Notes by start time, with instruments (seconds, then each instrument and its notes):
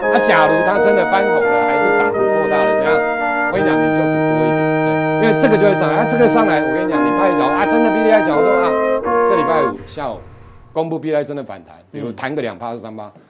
0.00 tuba G#3, trombone D#4, horn C5, trumpet G#5
0.73 tuba A#3, horn A#4, trumpet F#5
1.41 trombone D4, trumpet F5
1.78 tuba G#3
2.13 tuba G3, trombone D#4, trumpet D#5
2.84 tuba A#3, trumpet F5
3.19 trombone D4
3.54 tuba D#3, trombone D#4, trumpet G5
6.21 tuba D#4
6.90 tuba D4, trombone F4, trumpet G#5
7.60 trombone D#4, tuba D#4, trumpet G5
8.31 tuba A3, trombone C4, horn C5, trumpet F5
8.65 trumpet D#5
9.01 tuba A#3, trombone F4, horn A#4, trumpet C#5